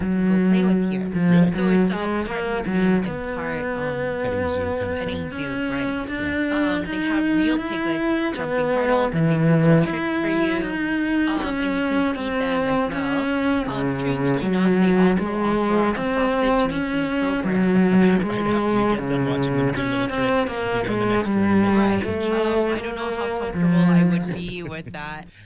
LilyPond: \new Staff \with { instrumentName = "cello" } { \time 4/4 \tempo 4 = 79 fis4. f8 fis8 gis8 ais8 fis8 | b2. cis'4 | d'4 dis'4 e'4 b4 | e4 e'4 dis'4 cis'4 |
c'4 cis'4 cis4 fis4 | gis4 c'4 cis'4 fis4 | gis4 cis4 cis'8 c'8 ais8 gis8 | g4 a4 ais4 f4 | }